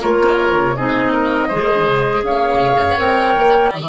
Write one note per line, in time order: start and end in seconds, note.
0.00 0.75 A#3
0.00 0.74 F4
0.00 0.75 A#4
0.00 0.76 C#5
0.76 1.50 C4
0.76 1.51 D#4
0.76 1.12 G#4
0.76 2.24 D#5
1.12 1.48 A#4
1.48 2.22 G#3
1.48 2.97 G#4
1.48 2.22 C5
2.22 2.96 C#4
2.22 3.71 C#5
2.22 2.98 F5
2.97 3.35 C4
2.97 3.71 A#4
2.97 3.71 G5
3.36 3.71 A#3